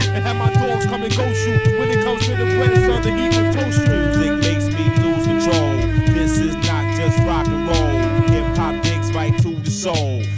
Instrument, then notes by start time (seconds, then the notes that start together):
cello
0.00 G4
1.20 A4
2.33 F#4
2.95 E4
3.56 D4
4.72 E4
5.89 D#4
6.47 E4